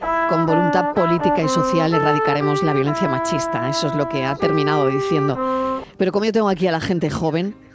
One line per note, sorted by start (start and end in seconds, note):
0.02 0.47 E4
0.47 0.95 D4
0.96 1.19 E4
1.19 1.41 D4
1.41 1.89 C4
1.91 2.39 A4
2.39 2.86 G4
2.86 4.39 E4
4.39 5.34 G4
5.34 5.81 C4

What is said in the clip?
Con voluntad política y social erradicaremos la violencia machista. Eso es lo que ha terminado diciendo. Pero como yo tengo aquí a la gente joven,